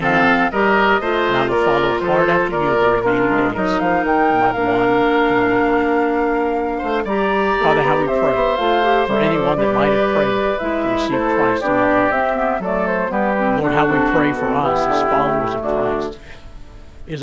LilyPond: <<
  \new Staff \with { instrumentName = "flute" } { \time 4/4 \tempo 4 = 119 f''4 dis''2 d''4 | c''4 d''4 ais'4 dis''8 f''8 | g''4 f''2.~ | f''2 ais''2 |
e''4 f''4 e''8 d''4.~ | d''4 e''4 c''4 d''4 | e''4 d''8 c''8 b'4 a'4 | b'8 a'8 g'2 fis'4 | }
  \new Staff \with { instrumentName = "oboe" } { \time 4/4 a'4 ais'4 c''4 ais'4 | a'4 ais'4 f'4 ais'4~ | ais'1~ | ais'4. c''8 d''2 |
c''2. b'4~ | b'2 a'4 g'4~ | g'4 a'4 g'4 fis'4~ | fis'4 e'2 d'4 | }
  \new Staff \with { instrumentName = "clarinet" } { \time 4/4 c'4 g'4 f'2~ | f'2 d'4 dis'4~ | dis'4 d'2.~ | d'2 g'2~ |
g'4 f'8 g'8 a'4 g'4~ | g'4 e'2 d'4 | c'8 b8 a4 b8 c'8 d'4~ | d'8 c'8 b4 a2 | }
  \new Staff \with { instrumentName = "bassoon" } { \time 4/4 f4 g4 a4 ais4 | f4 ais4. gis8 fis8 f8 | dis4 ais2.~ | ais4. a8 g4 a8 b8 |
c'8 b8 a4 g8 f8 g4~ | g4 gis4 a4 b4 | c'4 fis4 g4 d8 c8 | b,4 e8 d8 cis8 a,8 d4 | }
>>